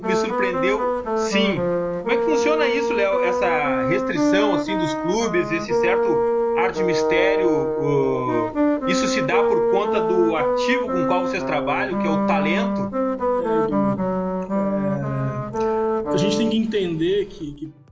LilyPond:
\new Staff \with { instrumentName = "bassoon" } { \time 4/4 \tempo 4 = 116 a8 b8 c'8 b8 a8 g8 f4 | ais2 b4 c'4 | d'4 dis'4 gis4 ais4~ | ais4 dis2. |
dis'8 d'8 c'4 ais4 a4 | b4 c'4 c4 g4~ | g4 c'8 b8 a8 g8 fis4 | g4 gis4 a4 d4 | }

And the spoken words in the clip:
me surpreendeu sim. Como é que funciona isso, Léo? Essa restrição assim dos clubes, esse certo ar de mistério, uh, isso se dá por conta do ativo com qual vocês trabalham, que é o talento? É, Edu, é, a gente tem que entender que, que